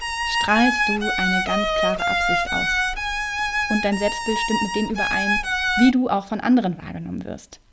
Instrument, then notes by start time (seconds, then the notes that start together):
violin
0.00 A#5
0.48 G#5
1.01 F#5
1.46 D#5
1.99 F5
2.46 F#5
2.96 G#5
3.91 A#5
4.95 G#5
5.43 F#5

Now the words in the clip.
strahlst du eine ganz klare Absicht aus. Und dein Selbstbild stimmt mit dem überein, wie du auch von anderen wahrgenommen wirst.